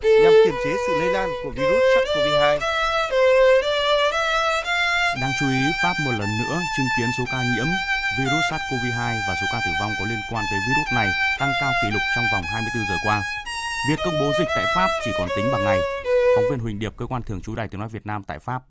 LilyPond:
\new Staff \with { instrumentName = "violin" } { \time 4/4 \tempo 4 = 116 a'4 b'2 c''4 | d''4 e''4 c''4 d''4 | e''4 f''4 g''2 | a''2 g''2 |
f''8 g''2.~ g''8 | a''4 g''4 f''4 g''4 | gis''2 ais''4 dis''4 | e''4 dis''8 cis''4. b'4 | }